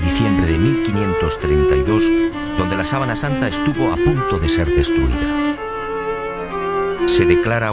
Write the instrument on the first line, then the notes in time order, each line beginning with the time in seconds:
viola
0.01 C#4
0.46 E4
0.93 A4
1.40 F#4
1.85 E4
2.32 D4
3.25 C4
3.50 D4
3.74 E4
3.96 F4
4.15 G4
4.43 E4
4.65 F4
4.86 E4
5.13 D4
5.56 A4
6.51 G4
6.99 F4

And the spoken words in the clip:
diciembre de 1532 donde la sábana santa estuvo a punto de ser destruida. Se declara